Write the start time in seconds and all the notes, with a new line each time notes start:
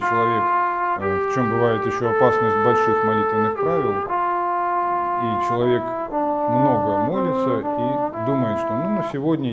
0.00 F4
1.00 G4
2.02 A4
3.55 G4
4.08 F4
5.60 E4
6.10 D4
7.11 C4
7.61 D4
8.12 E4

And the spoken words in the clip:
человек– Э, в чем бывает еще опасность больших молитвенных правил, и человек много молится и думает, что ну на сегодня